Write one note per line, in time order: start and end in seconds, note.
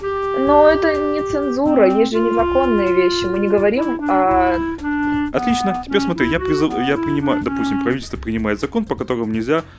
0.00 1.59 G4
1.61 2.11 C4
2.11 3.70 F4
3.74 3.98 E4
3.98 4.24 D4
4.24 4.77 E4
4.80 5.31 D4
5.31 5.84 B3
5.86 6.13 C#4
6.14 6.36 E4
6.36 6.63 F#4
6.66 6.92 B3
6.92 7.19 E4
7.19 7.43 D4
7.43 7.96 C#4